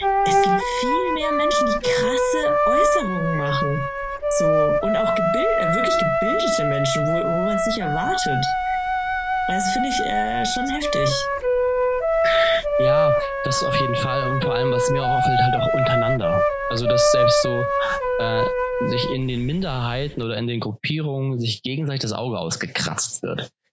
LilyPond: \new Staff \with { instrumentName = "flute" } { \time 4/4 \tempo 4 = 100 g'4 b'4 d''4 b'4 | d''4 cis''2 d''4 | e''1~ | e''4 fis''2.~ |
fis''2 d''8 cis''8 b'4 | e''4 d''4 cis''2 | b'4 fis''4 e''4 d''8 cis''8 | d''4 cis''4 b'2 | }